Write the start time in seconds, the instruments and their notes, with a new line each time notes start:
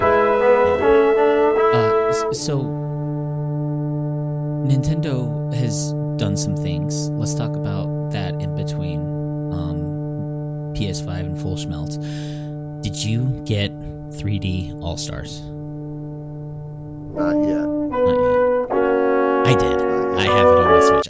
0.00 tuba G#3, trombone E4, horn B4, trumpet E5
0.40 trombone B3
0.77 tuba A3, trombone C#4, horn A4
1.16 trombone D4
1.56 trombone E4
2.31 tuba D3, trombone D4, trumpet F#5
17.16 tuba D4
17.89 tuba B3, horn B4
18.70 tuba A#3, trombone C#4, horn F#4
20.25 tuba B3, trombone B3, trumpet D5
20.66 tuba A3, trombone C#4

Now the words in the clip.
Yeah. Uh, so Nintendo has done some things. Let's talk about that in between um, PS5 and Full Schmelz. Did you get 3D All Stars? Not yet. Not yet. I did. Not yet. I have it on my Switch.